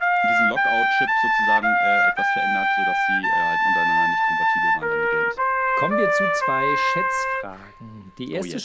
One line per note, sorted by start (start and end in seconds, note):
0.00 0.54 F5
0.55 1.07 G5
1.07 1.60 A5
1.62 2.16 F5
2.16 3.22 G5
3.22 4.81 A5
4.81 5.34 A#4
5.37 5.90 C5
5.90 6.40 D5
6.40 7.48 C5